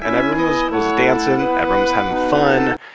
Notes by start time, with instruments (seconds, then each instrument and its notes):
0.00 bassoon C#4, clarinet E4, oboe E5, flute G#5
0.36 bassoon B3, oboe D#5
0.69 bassoon A3, oboe C#5, flute F#5
1.07 oboe A4
1.38 bassoon B3, oboe B4
2.06 bassoon B2, clarinet D#4
2.42 oboe A4